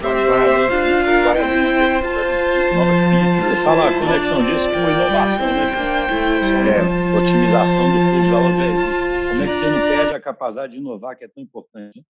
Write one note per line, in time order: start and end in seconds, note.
0.00 0.69 C4
0.00 0.67 G4
0.00 1.04 C5
0.00 0.69 E5
0.68 1.37 D4
0.68 1.34 F4
0.68 1.34 F5
1.05 1.37 A#4
1.34 2.01 C4
1.34 2.02 E4
1.34 4.04 C5
1.34 2.01 G5
2.01 2.69 F4
2.01 5.40 F4
2.01 4.72 A5
2.71 3.38 F3
3.41 3.68 F4
3.68 4.02 E4
4.04 4.38 D4
4.04 5.39 D5
4.38 4.72 C4
4.72 5.07 A#3
4.72 6.74 G5
5.08 5.38 G3
5.38 5.72 C4
5.38 5.74 E4
5.38 9.45 C5
5.74 6.08 A#3
5.74 6.09 D4
6.09 6.41 A3
6.09 6.75 E4
6.41 6.74 G3
6.75 8.77 F3
6.75 10.12 F4
6.75 9.45 A5
8.77 9.44 F4
9.45 10.12 D4
9.45 10.12 D5
9.45 10.12 A#5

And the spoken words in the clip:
Vai, vai além disso, vai além até de traduzir novas features. Você fala a conexão disso com inovação, né, Vinícius? Não ser só uma é. otimização do fluxo de valor que já existe. Né? Como Isso. é que você não perde a capacidade de inovar, que é tão importante?